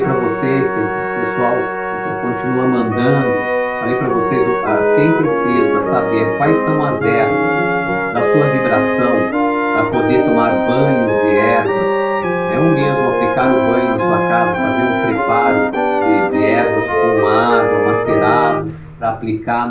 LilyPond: <<
  \new Staff \with { instrumentName = "trumpet" } { \time 4/4 \tempo 4 = 103 cis''1~ | cis''4 dis''2 cis''4 | b'4 cis''4 dis''2 | f''2 dis''2 |
f''4 g''2 gis''4 | ais''4 gis''2 g''4 | gis''4 g''4 f''4 g''8 f''8 | dis''2 d''4 dis''4 | }
  \new Staff \with { instrumentName = "horn" } { \time 4/4 ais'1~ | ais'4 b'2 ais'4 | gis'8. fis'16 f'4 ais'4 gis'4~ | gis'4. ais'8 c''2 |
ais'2 c''2 | cis''4 c''2.~ | c''4. ais'8 gis'4 g'4~ | g'4 c''4 ais'2 | }
  \new Staff \with { instrumentName = "trombone" } { \time 4/4 fis'1~ | fis'1 | dis'4 cis'2 c'4 | cis'2 gis'2 |
f'4 dis'2~ dis'8 f'8 | g'2 f'4 e'4 | f'4 e'4 f'8 dis'8 d'4 | dis'4 f'8 g'8 gis'4 g'4 | }
  \new Staff \with { instrumentName = "tuba" } { \time 4/4 fis1~ | fis4 b2 fis4 | gis4 ais8 gis8 fis4 gis4 | cis8 dis8 f8 fis8 gis4 c'4 |
d'4 dis'8 d'8 c'8 ais8 gis4 | g4 f8 g8 gis8 ais8 c'4 | f4 c'4 cis'8 c'8 b4 | c'8 ais8 a4 ais4 dis4 | }
>>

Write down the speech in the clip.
para vocês, o pessoal continua mandando, falei para vocês, quem precisa saber quais são as ervas da sua vibração para poder tomar banhos de ervas, né? ou mesmo aplicar o banho na sua casa, fazer um preparo de, de ervas com água, macerado, para aplicar